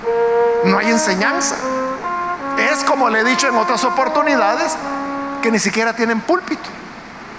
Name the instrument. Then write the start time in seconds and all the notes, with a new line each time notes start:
trombone
0.02 A#3
0.80 D#4
1.18 C#4
1.59 C4
2.03 F4
2.38 C#4
3.22 F4
3.99 D#4
4.79 C#4